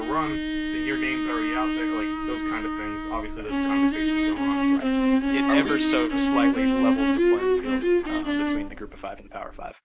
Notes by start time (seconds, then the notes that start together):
0.00 D#4
3.49 C#4
3.91 D#4
4.36 C#4
4.80 C4
5.21 C#4
5.65 D#4
6.10 C#4
6.53 C4
6.96 C#4
7.17 F4
7.37 F#4
7.64 C4
7.82 F4
8.05 D#4
8.24 D4